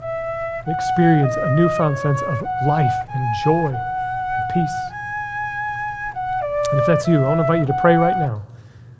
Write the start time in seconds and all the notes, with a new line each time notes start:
0.00 E5
0.64 F#5
1.22 D#5
1.80 C#5
2.42 F#5
3.08 G#5
3.70 F#5
4.90 G#5
6.13 F#5
6.41 D5
7.03 E5
7.66 F#5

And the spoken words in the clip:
experience a newfound sense of life and joy and peace. And if that's you, I want to invite you to pray right now,